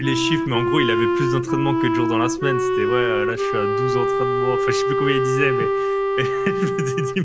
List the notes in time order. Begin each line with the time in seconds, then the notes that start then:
0.00 E4
0.49 F4
1.44 E4
2.38 F#4
3.35 G4